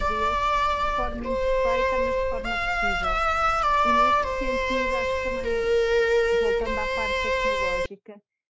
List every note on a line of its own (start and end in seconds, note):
0.00 1.19 D5
1.24 2.44 C5
2.44 3.04 F5
3.04 3.63 E5
3.63 4.23 D5
4.23 5.44 C5
5.44 6.65 A#4
6.66 7.86 C5